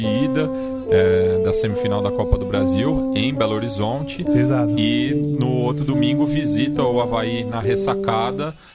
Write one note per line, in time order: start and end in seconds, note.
0.02 0.86 C4
0.86 1.68 A3
1.68 2.53 B3
2.53 3.34 C4
3.34 4.18 C#4
4.24 5.06 D4
5.06 5.90 D3
5.90 6.75 D4
6.75 7.60 B3
7.62 8.44 G3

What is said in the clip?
ida é, da semifinal da Copa do Brasil em Belo Horizonte. Pesado. E no outro domingo visita o Havaí na ressacada.